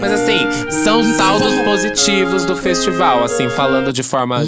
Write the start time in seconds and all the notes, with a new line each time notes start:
0.00 A#3 D4 A#4 F5
0.66 D#3 D#4 G5
1.32 G#3 C5 G#5
1.95 C#4 G#4 F5
2.62 C4 G#4 C5 D#5
3.27 A#3 C#5 F5
3.59 C4 A#4 C5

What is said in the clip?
Mas assim, são então, saldos vamos... positivos do festival, assim, falando de forma uhum.